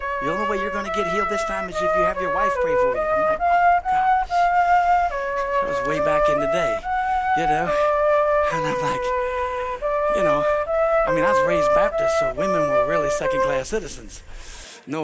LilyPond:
\new Staff \with { instrumentName = "flute" } { \time 4/4 \tempo 4 = 141 cis''2 e''2 | dis''4 cis''4 b'4 dis''4 | f''4 fis''4 f''2 | cis''2 d''4 e''4 |
fis''2 d''2 | b'2. d''4~ | d''4 e''4 c''4 d''4 | e''4 d''2 c''4 | }